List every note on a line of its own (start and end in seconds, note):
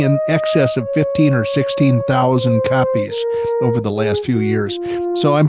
0.00 0.77 D#5
0.77 2.31 C#5
2.32 3.08 C5
3.08 3.85 A#4
3.86 4.24 G#4
4.24 4.63 F#4
4.64 5.37 F4